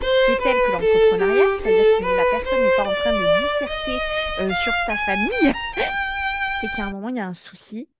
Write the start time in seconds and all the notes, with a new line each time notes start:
0.01 C5
0.39 B4
0.80 A4
1.18 G4
1.64 A4
2.02 B4
2.45 C5
2.85 D5
3.66 D#5
4.49 F5
4.89 G#5
5.31 G5
5.53 A#5
5.73 G5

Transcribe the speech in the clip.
qui est tel que l'entrepreneuriat, c'est-à-dire que la personne n'est pas en train de disserter euh, sur ta famille, c'est qu'à un moment, il y a un souci.